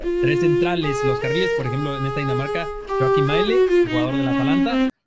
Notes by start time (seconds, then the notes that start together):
0.03 F4
0.82 G#4
1.21 A#4
1.63 G#4
2.88 G4
3.27 G#4
3.48 F#4
3.68 F4
3.87 D#4
4.08 C#4
4.68 C4